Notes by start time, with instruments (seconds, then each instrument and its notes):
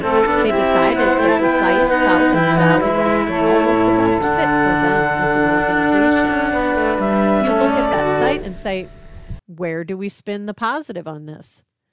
0.00 cello A3 C4, saxophone A4, clarinet A4
0.25 cello B3 D4
0.46 cello C4 E4, saxophone G4, clarinet E5
0.94 cello B3, saxophone C5, clarinet F#5
1.17 cello A3, clarinet G5
1.27 clarinet A5
1.39 cello B3, saxophone B4, clarinet G5
1.88 cello D#4, clarinet F#5
2.33 cello E3 E4, clarinet G5
2.56 cello D#4, clarinet F#5
2.80 cello G#3 E4, clarinet E5
3.27 cello A3, saxophone A4, clarinet C#5
3.70 cello A2
4.18 cello D3 D4, clarinet F#5
5.58 cello D4
6.29 cello C#4
6.52 cello B3, saxophone B4
6.74 cello A3
6.99 cello G3, clarinet E5
7.45 cello A3 C#4, saxophone A4
7.68 clarinet D5
7.92 cello D3 F#4